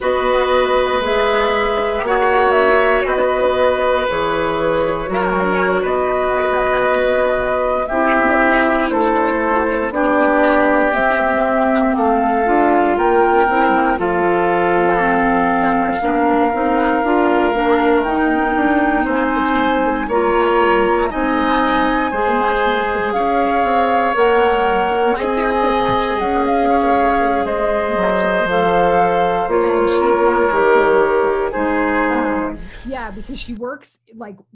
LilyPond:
<<
  \new Staff \with { instrumentName = "flute" } { \time 4/4 \tempo 4 = 59 dis''4 e''4 fis''8 e''8 dis''4 | cis''4.~ cis''16 dis''2 e''16~ | e''8. c''4 d''4 e''4 f''16~ | f''8. g''4 f''2~ f''16~ |
f''4.~ f''16 g''4 gis''4 ais''16~ | ais''8. gis''2 f''4 fis''16~ | fis''8. gis''4 fis''16 f''4 dis''4 | f''4 cis''2 c''4 | }
  \new Staff \with { instrumentName = "oboe" } { \time 4/4 b'2 cis''4 b'4~ | b'4 ais'8. b'2 g'16~ | g'8. a'4 g'2 a'16~ | a'8. ais'4 a'2 ais'16~ |
ais'2~ ais'8. c''4 cis''16~ | cis''8. dis''4 c''4 cis''4~ cis''16~ | cis''8. dis''4. cis''8. c''4~ | c''4. ais'4. gis'4 | }
  \new Staff \with { instrumentName = "clarinet" } { \time 4/4 fis'4 gis'4 fis'2 | gis'4 fis'2~ fis'8. e'16~ | e'4.~ e'16 d'4 c'4~ c'16~ | c'16 f'4 e'8 f'4 c'4 d'16~ |
d'16 dis'8 f'8 d'8 dis'2 f'16~ | f'8. dis'4 gis'2 ais'16~ | ais'8. gis'2.~ gis'16 | a'4 f'4 g'4 dis'4 | }
  \new Staff \with { instrumentName = "bassoon" } { \time 4/4 b4 gis4 ais4 b4 | e4 fis8. b2 c'16~ | c'8. a4 b4 c'4 a16~ | a16 d'8 ais8 c'8 f2 ais16~ |
ais16 c'8 d'8 ais8 dis'8 d'8 c'4 ais16~ | ais8. c'4 gis4 cis'8 c'8 ais16~ | ais8. c'4 cis'4~ cis'16 gis8 fis8 | f4 ais4 dis4 gis4 | }
>>